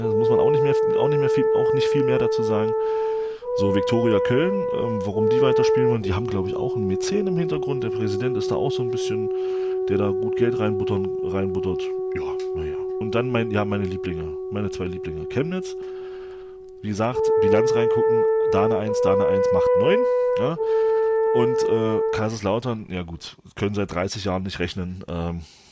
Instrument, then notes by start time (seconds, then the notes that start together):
horn
0.00 A4
3.41 B4
5.12 A4
6.00 F#4
17.12 A4
18.85 B4
20.56 A4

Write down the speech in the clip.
Muss man auch nicht mehr, auch nicht mehr viel, auch nicht viel mehr dazu sagen. So, Viktoria Köln, ähm, warum die weiterspielen wollen, die haben, glaube ich, auch einen Mäzen im Hintergrund. Der Präsident ist da auch so ein bisschen, der da gut Geld reinbuttern, reinbuttert. Ja, naja. Und dann mein, ja, meine Lieblinge, meine zwei Lieblinge. Chemnitz, wie gesagt, Bilanz reingucken, Dane 1, Dane 1 macht 9, ja. Und äh, Kaiserslautern, ja gut, können seit 30 Jahren nicht rechnen, ähm,